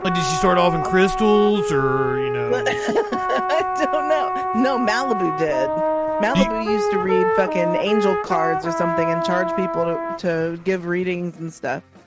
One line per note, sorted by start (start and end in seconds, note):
0.00 1.53 F#4
1.53 3.11 G#4
3.11 5.48 F#4
5.50 6.27 D#4
6.27 6.65 E4
6.65 7.04 G#4
7.07 7.46 A4
7.46 7.85 D#4
7.86 8.25 G#4
8.29 8.64 F#4
8.64 10.22 E4